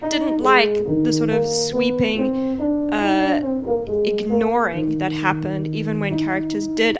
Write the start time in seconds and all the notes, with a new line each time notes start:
0.02 D#4
0.41 G#3
0.87 D#3
1.30 A#3
1.72 B3
2.17 C4
2.59 D4
3.00 D#4
3.21 D4
3.42 C4
3.67 A#3
3.87 G#3
4.29 A#3
4.72 D#3
6.10 D#4